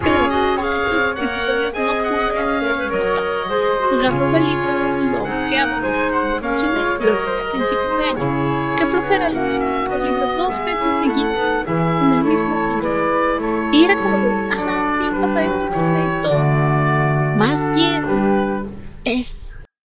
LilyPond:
<<
  \new Staff \with { instrumentName = "oboe" } { \time 4/4 \tempo 4 = 103 cis''8 dis''8 f''4 fis''4 gis''8 fis''8 | f''4 dis''2 cis''4~ | cis''4 fis''4 gis''8 fis''8 f''4 | dis''2 cis''2 |
fis''8 e''8 dis''4 e''4 fis''4 | e''4 cis''4 d''4 cis''4~ | cis''4 d''4 b'4 cis''4 | d''2 a'4 b'4 | }
  \new Staff \with { instrumentName = "flute" } { \time 4/4 gis'4 cis''2 dis''4~ | dis''8 cis''4. c''4 gis'4~ | gis'4. ais'8 c''4 cis''4~ | cis''8 c''16 ais'16 c''4 gis'2 |
fis'2 gis'4 a'4 | gis'4 a'4 b'4 a'4~ | a'2 g'2 | fis'2. g'4 | }
  \new Staff \with { instrumentName = "clarinet" } { \time 4/4 f'8 fis'8 gis'4 ais'4 gis'4~ | gis'8 ais'16 b'16 ais'4 gis'8 fis'8 f'4~ | f'4 dis'2 cis'8 f'8 | ais'4 gis'8 dis'8 e'4. dis'8 |
cis'4 b4. e'4 dis'8 | e'1~ | e'4 d'2 e'4 | a2 d'2 | }
  \new Staff \with { instrumentName = "double bass" } { \time 4/4 cis'4. c'8 ais4 c'4 | cis'4 fis4 gis4 cis4 | cis'4 c'8 ais8 gis4 ais8 gis8 | fis4 gis4 cis4 cis'8 b8 |
ais4 b4 gis8 cis'8 a8 b8 | e4 a4 gis4 a4 | g4 fis4 g8 fis8 e4 | d2. g4 | }
>>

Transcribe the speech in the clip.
que de verdad, para estos episodios no pude hacer notas. Agarraba el libro, lo ojeaba, porque como mencioné, lo leí a principios de año, que flojera leer el mismo libro dos veces seguidas, en el mismo año. Y era como de, ajá, sí, pasa esto, pasa esto. Más bien es